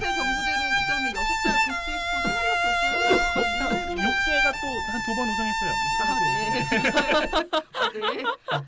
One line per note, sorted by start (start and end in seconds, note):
0.00 1.13 G5
1.15 1.69 A5
1.69 3.95 F5
3.97 4.52 G5
4.52 7.35 A5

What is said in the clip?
천지불패 경부대로 그다음에 여섯 살 고스트 위스퍼 세 마리밖에 없어요. 포스타 의외로- 6세가 또 한 두 번 우승했어요. 6세가 아, 또 네. 아, 네.